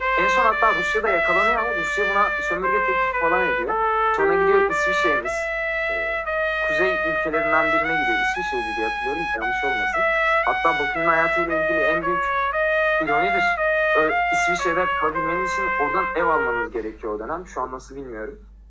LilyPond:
\new Staff \with { instrumentName = "trumpet" } { \time 4/4 \tempo 4 = 115 c''4 d''4 e''4 d''4~ | d''4 c''4 b'4 a'4 | g'4 d''4 e''2 | dis''2 e''4 fis''4 |
gis''2 fis''4 e''4 | fis''4 e''4 dis''4 cis''4 | dis''4 f''4 dis''4 f''4 | cis''4 c''2 ais'4 | }